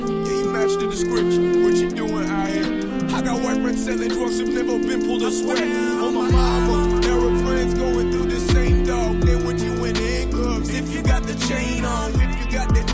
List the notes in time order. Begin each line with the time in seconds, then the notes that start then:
0.00 G4
0.96 F4
1.94 D#4
2.88 C4
3.86 F4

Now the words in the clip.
Yeah, you match the description. What you doing out here? I got white friends selling drugs who've never been pulled a sweat. On my mama, Arab friends going through the same dog. Then when you in handcuffs, if you got the chain on, if you got that